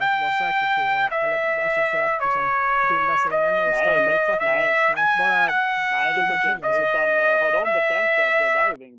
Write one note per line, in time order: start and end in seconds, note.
0.00 1.09 G5
1.11 2.20 E5
2.20 3.29 C#5
3.30 4.39 D#5
4.39 4.93 E5
4.95 5.48 G#5
5.48 6.57 F#5
6.62 7.64 D#5
7.64 8.73 E5